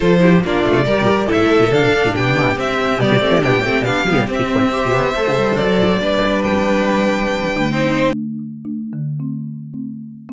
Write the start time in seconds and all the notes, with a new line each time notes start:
0.00 F3 F4 A4 C5
0.19 E4 G4
0.44 A#3 D4 F4 D5
0.63 A3
0.85 G3 G4 A#4
1.27 A3 E4 A4 E5
1.70 D4 F5
2.13 B3 G4 G5
2.56 C4 E5
3.00 G3 B3 D5
3.18 A3 C4
3.41 B3 D4 G5
3.63 A3 C4
3.83 B3 D4 F5
4.07 G3 B3
4.27 C4 E5
4.71 G4 C5
4.92 B3
5.14 A3 A4
5.37 G3
5.56 F#3 D5
5.99 G3 D4 B4
6.43 G5
7.71 C4 D#4 C5